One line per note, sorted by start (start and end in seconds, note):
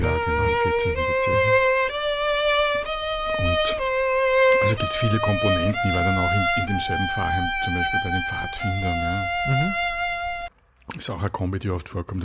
0.01 0.95 A#4
0.95 1.89 C5
1.89 2.84 D5
2.85 3.78 D#5
3.78 4.74 C5
4.77 5.72 D#5
5.73 6.67 F5
6.67 8.57 G5
8.59 10.48 F5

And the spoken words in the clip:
Ja, genau, im 14. Bezirk. Und also gibt's viele Komponenten. Ich war dann auch in, in demselben Pfarrheim, zum Beispiel bei den Pfadfindern, ja. Mhm. Ist auch eine Kombi, die oft vorkommt.